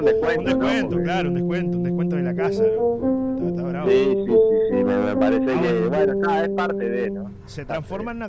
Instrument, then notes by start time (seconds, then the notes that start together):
tuba
0.00 A3
0.22 A#3
0.44 C4
0.89 F3
2.36 G3
2.56 A3
2.77 A#3
3.01 C4
3.40 F3
3.84 G3
4.29 A3
4.70 B3
5.13 C4
5.53 F3
5.94 G3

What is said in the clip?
un descuento, Un descuento, claro, un descuento, un descuento de la casa, ¿no? Está, bravo. Sí, sí, sí, sí, me, parece que, bueno, está, es parte de, ¿no? Se transforma en una